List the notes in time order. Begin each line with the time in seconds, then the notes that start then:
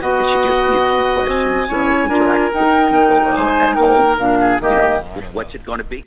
0.00 B3 F#4 D#5 F#5
1.26 C4 G#5
1.68 C#4 E4 C#5
2.07 D4 F4 A#4
2.53 D#4 G5
2.91 D#3
3.36 G#3 C5 G#5
3.74 A#3 A#4 G5
4.17 A#2 D4 F5
4.40 G#4
4.59 D#3 A#3 G4 D#5